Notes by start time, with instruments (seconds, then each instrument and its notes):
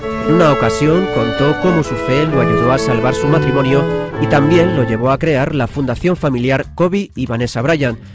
0.00 double bass A3, horn A4, violin C#5, oboe E5
0.89 double bass D4, violin D5, oboe F#5
1.12 double bass C#4
1.37 double bass B3, horn D4
1.60 double bass A3, violin C#5
1.81 double bass G#3, horn E4, violin B4, oboe E5
2.29 double bass E3, violin G#4, oboe D5
2.73 double bass A3, violin A4, oboe C#5
2.99 oboe B4
3.19 double bass D3, horn F#4
3.65 double bass E3, horn E4, violin G#4
3.87 horn D4
4.11 double bass A2, horn C4, violin E4, oboe A4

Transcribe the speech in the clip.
En una ocasión contó cómo su fe lo ayudó a salvar su matrimonio y también lo llevó a crear la fundación familiar Kobe y Vanessa Bryan,